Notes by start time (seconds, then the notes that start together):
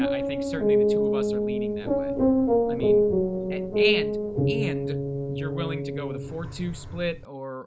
0.00 C#4
0.59 G#3
1.86 C#4
2.19 C4
2.47 A#3
2.81 G#3
3.10 F#3
3.72 G#3
4.37 C#3